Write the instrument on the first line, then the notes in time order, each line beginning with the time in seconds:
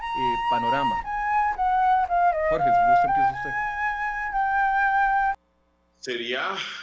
flute
0.00 A#5
1.03 G#5
1.56 F#5
2.08 F5
2.32 D#5
2.58 F5
3.06 G5
3.32 G#5
4.32 G5